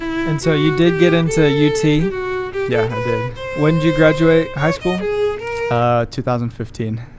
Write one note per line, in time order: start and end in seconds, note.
0.00 0.42 E4
0.42 0.83 F#4
0.83 1.25 G4
1.26 1.99 A4
2.00 2.10 G4
2.10 2.52 F#4
2.52 2.70 G4
2.70 2.89 A4
2.89 3.31 B4
3.35 4.57 C5
4.57 4.78 C#5
4.81 5.00 D#5
5.00 5.39 G#4
5.39 5.81 A#4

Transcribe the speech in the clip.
And so you did get into UT. Yeah, I did. When did you graduate high school? Uh, 2015.